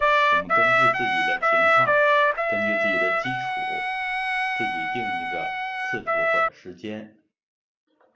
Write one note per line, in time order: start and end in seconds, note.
0.00 0.45 D5
0.49 0.93 E5
0.93 1.40 F#5
1.41 1.86 E5
1.86 2.33 D5
2.36 3.23 E5
3.23 6.02 F#5
6.05 6.49 E5